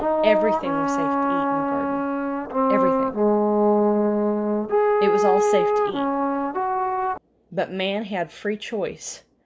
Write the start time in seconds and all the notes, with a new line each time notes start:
0.00 D#4
0.62 C#4
2.50 C4
3.12 G#3
4.69 G#4
5.92 C#4
6.54 F#4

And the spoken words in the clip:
Everything was safe to eat in the garden. Everything. It was all safe to eat. But man had free choice,